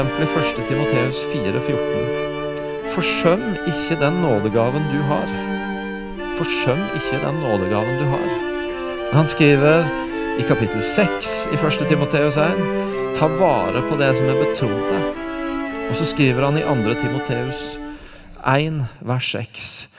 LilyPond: <<
  \new Staff \with { instrumentName = "violin" } { \time 4/4 \tempo 4 = 107 d''4 cis''4 d''2~ | d''4 e''4 fis''2 | g''2. a''4 | g''4 a''2. |
g''2 a''8 g''8 f''4 | e''4 d''2 e''4~ | e''4 c''4 d''4 e''4~ | e''4 fis''2. | }
  \new Staff \with { instrumentName = "violin" } { \time 4/4 g'4 a'2.~ | a'1 | ais'2. d''4~ | d''8 c''2~ c''8 d''4~ |
d''4 c''8 ais'8 a'4. b'8 | c''2 b'4 c''4 | b'4 a'4 g'4 e'4 | a'1 | }
  \new Staff \with { instrumentName = "viola" } { \time 4/4 d'4 e'4 fis'2~ | fis'4 cis'4 d'2~ | d'2. f'4 | g'4 f'2.~ |
f'4 e'2 f'8 g'8 | a'2 g'2 | e'2 d'4 cis'4~ | cis'4 d'2. | }
  \new Staff \with { instrumentName = "cello" } { \time 4/4 ais4 a4 d2~ | d4 a4 d'4 d4 | g2. d'4 | e'4 f'4. e'8 d'8 c'8 |
ais4 c'4 cis'4 d'4 | a8 g8 f8 d8 g4 c4 | gis4 a4 b4 cis'4 | a4 d'2. | }
>>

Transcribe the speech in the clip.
i 1. Timoteus 4,14.: Forsøm ikke den nådegaven du har. Forsøm ikke den nådegaven du har. Han skriver i kapittel 6 i 1. Timoteus 1. Ta vare på det som er betrodd deg. Og så skriver han i 2. Timoteus 1, vers 6.